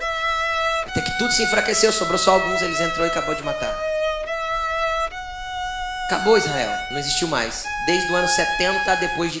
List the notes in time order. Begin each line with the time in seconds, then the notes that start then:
0.00 E5
0.88 F#5
1.72 E5
3.43 D#5
4.26 E5
5.10 F#5
7.63 G#5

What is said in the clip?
Até que tudo se enfraqueceu, sobrou só alguns, eles entrou e acabou de matar. Acabou Israel, não existiu mais. Desde o ano 70 depois de